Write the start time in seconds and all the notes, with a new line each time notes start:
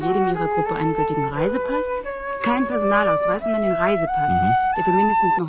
0.00 F#4
0.34 G#4
0.64 A4
1.35 B4
2.03 C#5
2.70 D5
3.40 E5
4.06 F#5
4.72 A5